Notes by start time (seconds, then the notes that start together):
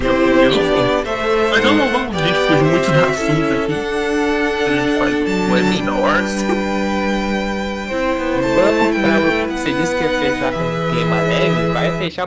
0.00 C4 E4 G4 C5
0.51 B3 D4 D5
1.04 A3 A4 C5 E5
1.55 G#2 F#5
1.83 A3
2.12 B3 G4 D5 G5
2.59 C4 C5 E5
2.91 F#4
3.15 C#4 E4 A4
3.68 D4 F#5
5.25 F#3 A5
5.78 G3 B4 G5
7.87 C4 E4 C5
8.17 B3
8.42 A3 A5
8.91 G3 B4 G5
9.22 A3
9.48 B3 F#5
10.01 D#4
10.51 E3 G#4 E5